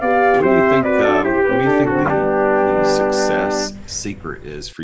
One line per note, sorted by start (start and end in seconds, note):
0.00 0.42 B3
0.00 0.82 G4
0.00 0.42 D5
0.00 0.41 F5
0.42 1.05 C4
0.42 0.83 C5
0.42 0.82 E5
0.82 1.23 F#4
0.82 1.03 B4
0.82 1.24 D5
1.03 1.23 D4
1.03 1.23 A4
1.23 1.43 E4
1.23 1.85 G4
1.23 1.66 G4
1.23 1.41 C5
1.41 1.62 B4
1.48 1.67 C4
1.64 1.86 D4
1.64 1.87 D4
1.64 2.05 A4
1.85 2.07 D3
1.85 2.06 C4
1.85 2.06 F#4
2.06 3.71 G3
2.06 3.70 B3
2.06 3.73 D4
2.06 3.70 G4